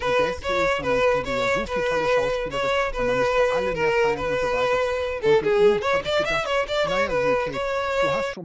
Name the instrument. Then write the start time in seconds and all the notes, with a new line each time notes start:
violin
0.00 B4
0.42 C#5
0.82 B4
1.24 C#5
1.66 B4
2.50 C#5
2.92 B4
3.74 A#4
4.16 B4
5.21 A4
5.43 G#4
5.81 C#5
6.04 D5
6.25 E5
6.45 C#5
6.67 D5
6.87 C#5
7.08 B4
7.52 C#5